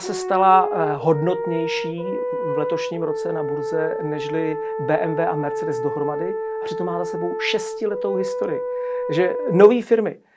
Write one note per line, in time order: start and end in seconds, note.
0.03 0.49 F#4
0.49 0.98 G#4
0.99 1.97 A#4
1.97 2.93 B4
2.93 7.85 A4
7.86 9.83 B4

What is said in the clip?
se stala eh, hodnotnější v letošním roce na burze nežli BMW a Mercedes dohromady a přitom má za sebou šestiletou historii. Že nové firmy,